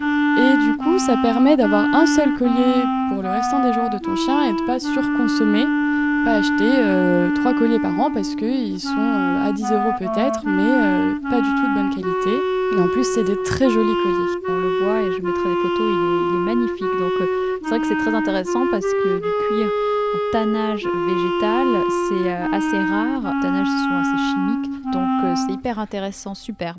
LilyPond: \new Staff \with { instrumentName = "clarinet" } { \time 4/4 \tempo 4 = 75 d'4 c'4 d'4 c'4 | b4 e'4 d'2~ | d'2. cis'4 | b8 a8 d'4 cis'4 fis'4~ |
fis'4 f'4 fis'4 f'4~ | f'4 fis'4 dis'4 f'8 g'8 | gis'2 f'2 | dis'4 cis'2 c'4 | }